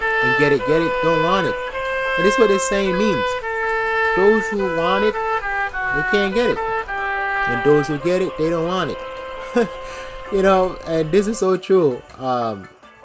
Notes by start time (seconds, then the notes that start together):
0.00 A4
0.58 B4
1.72 C5
2.85 B4
3.42 A4
4.58 B4
5.13 A4
5.41 G4
5.72 F#4
6.31 B4
6.55 A4
6.87 G4
7.99 C5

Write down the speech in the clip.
and get it, get it, don't want it. And this is what this saying means. Those who want it, they can't get it, and those who get it, they don't want it. you know, and this is so true um,